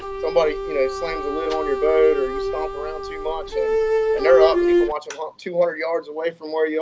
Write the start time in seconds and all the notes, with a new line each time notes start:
0.00 G4
3.51 A4
4.18 G4
4.53 F4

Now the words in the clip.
Somebody, you know, slams a lid on your boat, or you stomp around too much, and and they're up, and you can watch them hump 200 yards away from where you